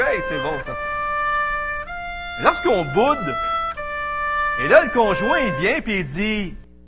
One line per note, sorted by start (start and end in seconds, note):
0.00 0.62 C5
0.65 1.86 D5
1.86 3.11 F5
3.11 3.74 E5
3.76 5.01 D5
5.02 5.64 C5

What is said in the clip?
Hey, c'est bon ça. Mais lorsqu'on boude, et là, le conjoint, il vient et il dit,